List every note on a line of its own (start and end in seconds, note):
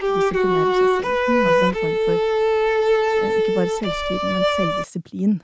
0.00 0.34 G4
0.34 1.02 F#4
1.02 1.72 B4
1.73 3.82 A4
3.83 4.84 D5